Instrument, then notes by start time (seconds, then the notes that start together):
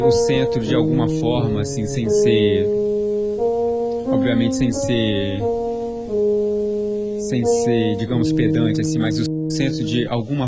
tuba
0.00 A#3
0.66 D#3
1.34 C#3
2.04 G#3
3.37 A#3
4.05 C4
4.73 C#4
5.40 A#3
6.07 G#3
7.42 A#3
8.11 D#3